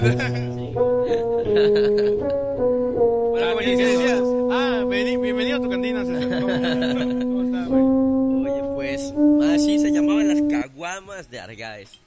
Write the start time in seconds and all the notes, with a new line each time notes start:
0.00 B2
0.75 B3
1.07 A#3
1.45 G#3
2.20 C#4
2.57 B3
2.96 A#3
3.63 B3
7.69 C4
8.41 C#4
9.15 D4